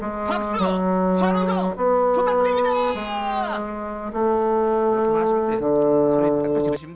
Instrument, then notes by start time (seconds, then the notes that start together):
bassoon
0.00 G#3
0.58 F#3
1.76 B3
2.94 G#3
4.12 A3
5.59 D3